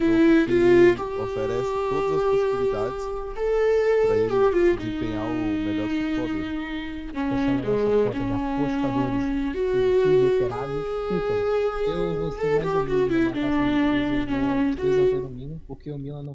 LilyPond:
\new Staff \with { instrumentName = "viola" } { \time 4/4 \tempo 4 = 126 e'4 f'4 g'2~ | g'2. a'4~ | a'4 g'8 f'8 dis'2~ | dis'2. cis'4 |
gis4 cis'2. | fis'2 gis'2~ | gis'2 a'8 g'8 fis'8 e'8 | d'2 cis'4 fis'4 | }